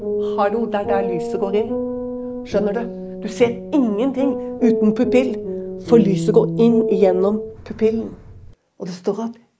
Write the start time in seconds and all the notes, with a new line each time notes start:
0.00 G#3
0.84 A#3
1.67 B3
2.52 F#3
4.18 B3
4.59 A3
5.03 G#3
5.44 F#3
5.86 E3
6.68 A3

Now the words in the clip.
Hallo, det er der lyset går inn. Skjønner du? Du ser ingenting uten pupill, for lyset går inn gjennom pupillen. Og det står at